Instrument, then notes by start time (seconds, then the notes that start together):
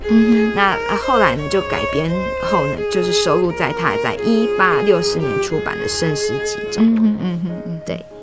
violin
0.03 G#4
0.67 A#4
1.01 C5
1.38 C#5
2.07 C5
2.76 G#4
3.49 A#4
4.16 G#4
5.19 G4
5.49 G#4